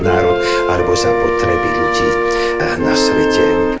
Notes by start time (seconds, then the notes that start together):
0.00 A3 F4 C5 F5
0.78 A#4 D5
1.01 A#3
2.77 C4 D#4 A4 C5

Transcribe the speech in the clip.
národ, alebo za potreby ľudí eh, na svete.